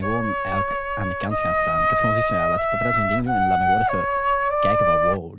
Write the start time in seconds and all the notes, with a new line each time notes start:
0.01 C#5
1.29 D#5
2.56 E5
3.26 F#5
3.88 C#5
4.50 D5